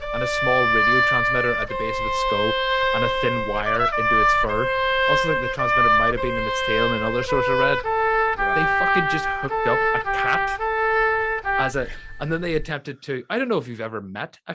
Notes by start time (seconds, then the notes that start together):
0.00 D5
1.68 C5
3.65 D5
3.79 E5
3.91 D5
4.47 C5
5.57 D5
6.16 C5
7.27 B4
7.84 A4
8.37 G4
9.49 A4
10.04 G4
10.58 A4
11.43 G4